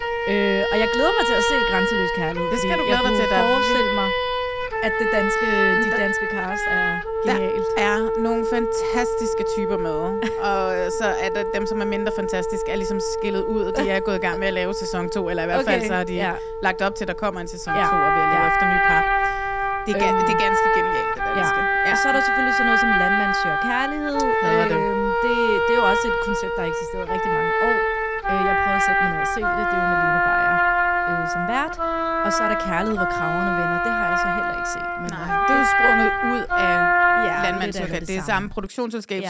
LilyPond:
\new Staff \with { instrumentName = "oboe" } { \time 4/4 \tempo 4 = 51 ais'2 b'2 | a'4. gis'8 a'2~ | a'1~ | a'2. g'4~ |
g'4 a'4 g'2~ | g'8 a'8 ais'2 a'4 | g'4 f'2 e'4 | f'2 g'4 f'4 | }